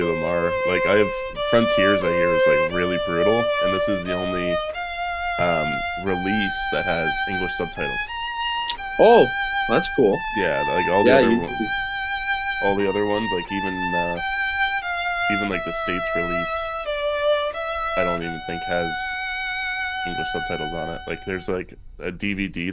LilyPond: \new Staff \with { instrumentName = "violin" } { \time 4/4 \tempo 4 = 89 c''2 d''4 c''4 | d''2 dis''4 f''4~ | f''4 g''2~ g''8 gis''8 | ais''4 g''2 a''4~ |
a''4 g''2 ais''4 | a''4 g''4 f''4 e''4~ | e''4 d''4 e''4 fis''4~ | fis''1 | }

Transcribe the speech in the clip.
of them are like I have Frontiers I hear is like really brutal, and this is the only um release that has English subtitles. Oh, that's cool. Yeah, like all the Yeah, other one, all the other ones, like even uh even like the States release, I don't even think has English subtitles on it. Like there's like a DVD